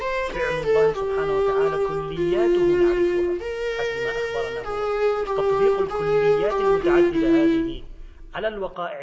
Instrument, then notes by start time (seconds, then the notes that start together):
viola
0.00 C5
0.33 B4
0.63 A4
0.94 G4
2.16 F4
3.40 A#4
4.63 G#4
5.25 G4
5.89 G#4
6.50 G4
6.82 F4
7.12 E4